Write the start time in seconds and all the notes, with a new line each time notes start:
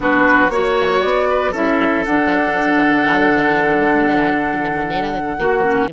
0.00 B3 D4 F#4 B4
0.49 A#3 F#4 C#5
1.01 B3 D5
1.29 B4
1.51 C#4 E4 A4 E5
2.04 D4 F#5
3.07 D3
5.38 A#3 F#4
5.63 C#4